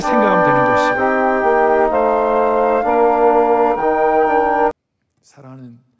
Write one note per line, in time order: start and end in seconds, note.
0.00 0.95 B3
0.00 0.95 D4
0.00 0.95 D5
0.00 1.88 G5
0.95 1.42 C4
0.95 2.82 D#4
0.95 1.88 G4
1.43 1.90 A#3
1.89 2.83 A3
1.89 2.84 C5
1.89 3.76 F5
2.82 3.77 A#3
2.82 3.76 D4
2.82 4.71 A#4
3.76 4.71 D#3
3.76 4.26 D#4
3.76 4.69 G5
4.26 4.71 D4